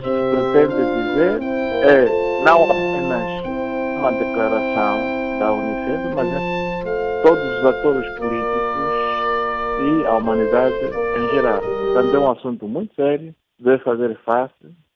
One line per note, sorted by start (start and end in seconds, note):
0.00 0.70 C4
0.00 0.68 G4
0.00 1.02 C5
0.00 0.68 E5
0.68 1.36 D4
0.68 1.36 F4
0.68 1.36 F5
1.05 1.39 B4
1.36 1.70 C4
1.36 2.04 E4
1.36 8.20 C5
1.36 2.05 G5
1.70 2.04 A#3
2.05 2.39 A3
2.05 3.43 F4
2.05 3.41 A5
2.39 2.73 G3
2.74 3.43 F3
3.43 6.17 C4
3.43 6.15 E4
3.43 6.16 G5
6.15 6.83 F3
6.15 11.61 F4
6.15 6.84 A5
6.83 8.16 A3
6.83 8.20 F5
8.16 10.21 A#3
8.16 10.25 A#4
8.16 10.24 D5
10.24 10.93 A3
10.24 10.90 C5
10.24 10.93 C5
10.90 11.27 A#3
10.90 12.28 A#4
10.90 11.59 D5
11.27 11.61 A3
11.61 12.28 G3
11.61 12.28 G4
11.61 12.28 D#5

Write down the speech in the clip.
se pretende dizer é não apenas uma declaração da Unicef, mas é todos os atores políticos e a humanidade em geral. Portanto, é um assunto muito sério, deve fazer face